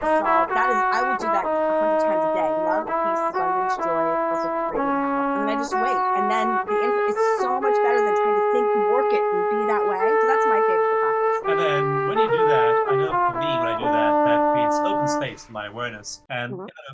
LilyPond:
\new Staff \with { instrumentName = "trombone" } { \time 4/4 \tempo 4 = 126 dis'8 e'8 fis'4. e'8 dis'4~ | dis'2 e'4 fis'4 | e'2 cis'2 | fis'2 gis'4 a'8 fis'8 |
gis'1~ | gis'4 a'2. | g'4. a'16 ais'16 a'4 g'8 f'8 | e'4 d'2. | }